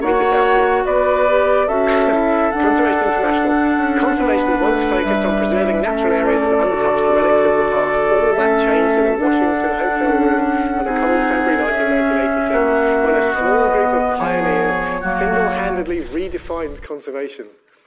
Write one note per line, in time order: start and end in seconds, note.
0.00 0.84 A#3
0.00 1.27 F#4
0.00 0.83 C#5
0.00 0.85 F#5
0.85 1.68 B3
0.85 1.67 B4
0.85 1.68 D5
1.28 1.68 G4
1.67 2.51 C#4
1.67 2.10 F#4
1.67 4.16 A4
1.67 2.51 E5
2.10 2.52 E4
2.51 5.85 D4
2.51 3.77 D4
2.51 5.01 F#5
3.77 4.17 C#4
4.16 4.58 B3
4.16 5.83 B4
4.59 5.00 A3
5.02 5.85 G3
5.02 6.25 E5
5.84 6.68 A3
5.84 6.67 C#4
5.84 10.84 A4
6.25 8.32 D5
6.67 8.35 D3
6.67 8.34 F#4
8.32 9.17 A3
8.32 9.18 C#4
8.32 9.16 E5
9.17 10.00 D4
9.17 10.85 D4
9.17 11.67 F#5
10.00 10.84 C#4
10.84 11.68 C4
10.84 11.68 D#4
10.84 12.50 G#4
11.67 12.52 C#4
11.67 13.36 C#4
11.67 13.33 E5
12.51 13.33 A#3
12.51 14.18 F#4
13.33 14.17 B3
13.33 15.01 B3
13.33 14.16 D#5
14.18 15.03 F3
14.18 15.00 G#4
14.18 15.84 C#5
15.00 15.86 F#3
15.00 15.84 A#3
15.00 15.84 F#4